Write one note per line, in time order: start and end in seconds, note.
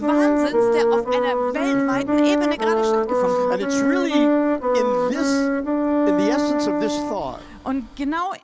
0.00 0.51 D4
0.52 1.03 A#3
1.03 1.53 B3
1.53 2.04 C#4
2.05 2.57 D4
2.57 3.06 A3
3.06 3.57 B3
3.60 4.08 C#4
4.08 4.59 D4
4.60 5.11 B3
5.12 5.63 C#4
5.64 7.17 D4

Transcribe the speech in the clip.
Wahnsinns, der auf einer weltweiten Ebene gerade stattgefunden hat. And it's really in this, in the essence of this thought, Und genau